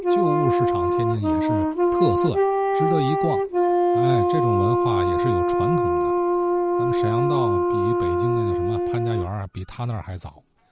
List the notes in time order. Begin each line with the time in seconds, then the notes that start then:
0.00 F4
1.19 D#4
1.74 F4
2.31 G4
3.48 F4